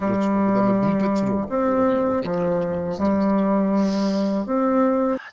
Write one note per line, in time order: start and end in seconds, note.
0.00 1.46 G3
1.48 2.23 C4
2.24 2.98 F3
2.98 4.46 G3
4.46 5.18 C4